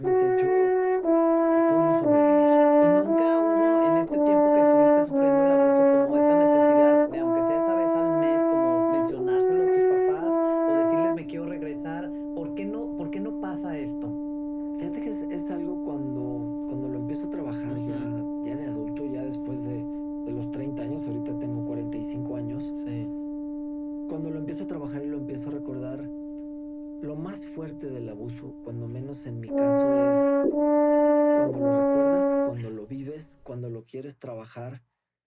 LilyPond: \new Staff \with { instrumentName = "horn" } { \time 4/4 \tempo 4 = 59 fis'4 e'4 d'4 e'4 | d'4 cis'4 d'4 e'4~ | e'4 fis'4 e'4 d'4~ | d'1~ |
d'1~ | d'1~ | d'1~ | d'4 cis'4 d'4 cis'4 | }